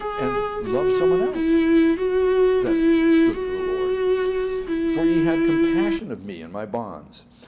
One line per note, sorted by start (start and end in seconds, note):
0.00 0.65 G#4
0.66 1.32 F#4
1.34 1.97 E4
1.97 2.64 F#4
2.66 3.33 E4
3.33 4.67 F#4
4.67 5.99 E4